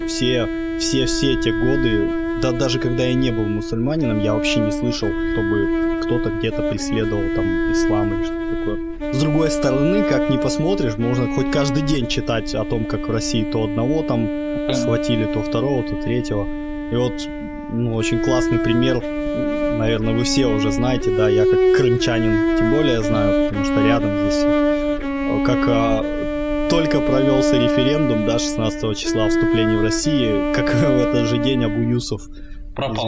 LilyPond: \new Staff \with { instrumentName = "viola" } { \time 4/4 \tempo 4 = 60 e'1 | d'4 e'4. d'16 cis'16 e'4~ | e'4 d'2 cis'4 | d'1~ |
d'2 e'4 d'4 | cis'4 fis'4 e'4 d'8 cis'8 | d'4 cis'4 d'2~ | d'4 e'4 d'2 | }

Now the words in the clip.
все все-все те годы, да даже когда я не был мусульманином, я вообще не слышал, чтобы кто-то где-то преследовал там ислам или что-то такое. С другой стороны, как не посмотришь, можно хоть каждый день читать о том, как в России то одного там uh-huh. схватили, то второго, то третьего. И вот ну, очень классный пример, наверное, вы все уже знаете, да, я как крымчанин тем более знаю, потому что рядом здесь все. Как а, только провелся референдум, да, 16 числа вступления в России, как в этот же день Абу Юсов, пропал,